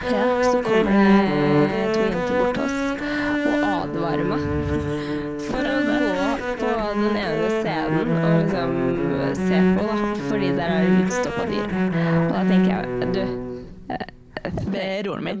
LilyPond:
\new Staff \with { instrumentName = "cello" } { \time 4/4 \tempo 4 = 141 b4. a8 g4 d4 | a4 b4 cis'4 d'4~ | d'4 d2.~ | d4 d'4. cis'8 b8 a8 |
gis4 a4 dis4 e4 | c4 cis4 fis4 gis4 | cis4 fis4 b8 ais8 gis8 fis8 | e4 fis4 b,2 | }